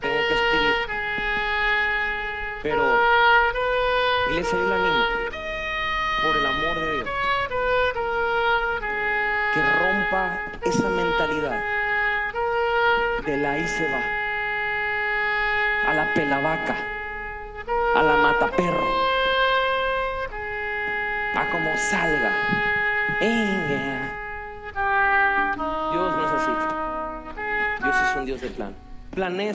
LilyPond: \new Staff \with { instrumentName = "oboe" } { \time 4/4 \tempo 4 = 68 ais'4 gis'2 ais'4 | b'4 ais'4 dis''2 | cis''8 b'8 ais'4 gis'2 | ais'4 gis'4 ais'4 gis'4~ |
gis'1 | ais'4 c''2 gis'4~ | gis'1 | g'4 dis'2 gis'8 fis'8 | }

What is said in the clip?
tengo que escribir. Pero, iglesia, yo le animo, por el amor de Dios, que rompa esa mentalidad de la ahí se va, a la pelavaca, a la mataperro, a como salga. Dios no es así. Dios es un Dios de plan. Planee